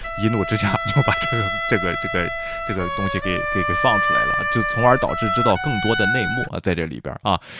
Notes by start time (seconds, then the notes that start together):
0.03 E5
2.78 C#5
3.21 D5
5.07 E5
5.54 F#5